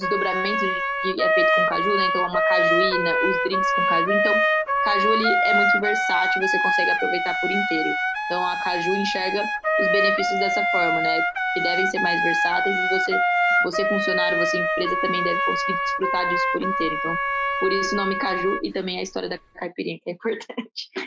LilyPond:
\new Staff \with { instrumentName = "trumpet" } { \time 4/4 \tempo 4 = 103 cis''2 dis''4 cis''4 | dis''4 b'4 cis''4 dis''4 | cis''4 f''4 fis''4 gis''4 | fis''2 gis''2~ |
gis''8 dis''4 f''2 fis''8~ | fis''8 gis''4 fis''4 f''4 dis''8~ | dis''4. cis''2 c''8~ | c''8 cis''2.~ cis''8 | }